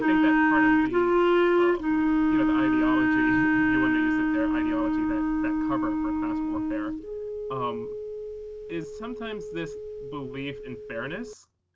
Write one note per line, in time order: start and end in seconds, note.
0.00 0.87 D#4
0.90 1.77 F4
1.79 6.99 D#4
6.99 11.33 G#4